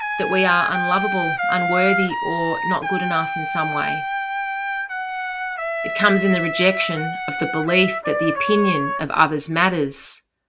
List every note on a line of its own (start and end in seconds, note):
0.00 0.70 G#5
0.73 1.38 G5
1.38 2.08 F5
2.09 2.79 A#5
2.81 4.89 G5
4.89 5.57 F#5
5.57 6.96 E5
6.96 7.66 F#5
7.66 8.01 E5
8.04 8.35 D5
8.35 9.05 C#5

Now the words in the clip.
that we are unlovable, unworthy, or not good enough in some way. It comes in the rejection of the belief that the opinion of others matters